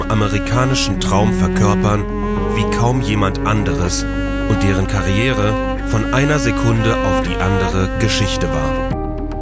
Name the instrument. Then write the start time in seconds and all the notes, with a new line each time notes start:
cello
0.00 C#4
0.94 F#3
1.91 G#3
2.86 C#3
3.88 C#4
4.81 C4
5.79 C#4
6.77 C4
7.26 A#3
7.72 C4